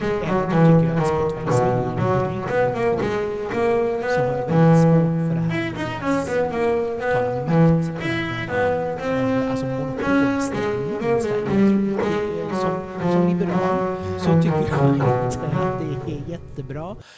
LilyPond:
\new Staff \with { instrumentName = "double bass" } { \time 4/4 \tempo 4 = 120 gis8 fis8 e4 dis4 b,4 | fis4 b8 ais8 gis4 ais4 | b4 e2 e'8 dis'8 | cis'8 b8 ais4 b4 e4 |
e'4 b4 c'2 | cis'4 gis4 ais8 gis8 g4 | gis4 fis4 f4 fis4~ | fis8 e8 dis8 cis8 b,4 fis4 | }